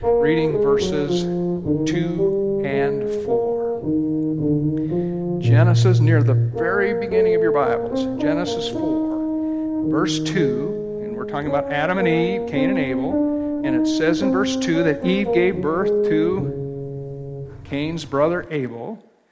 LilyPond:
\new Staff \with { instrumentName = "tuba" } { \time 4/4 \tempo 4 = 110 ais4 gis8 fis8 f4 dis8 f8 | g4 gis4 ais4 dis4 | d8 dis8 f4 ais,2 | ais4 a4 ais8 c'8 d'8 ais8 |
dis'2 dis4 gis4~ | gis4 cis'4 ais4 c'4 | d'4 dis'4 c'4 cis'8 c'8 | ais8 fis8 gis4 cis2 | }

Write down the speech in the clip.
reading verses 2 and 4. Genesis, near the very beginning of your Bibles, Genesis 4, verse 2, and we're talking about Adam and Eve, Cain and Abel. And it says in verse 2 that Eve gave birth to Cain's brother Abel.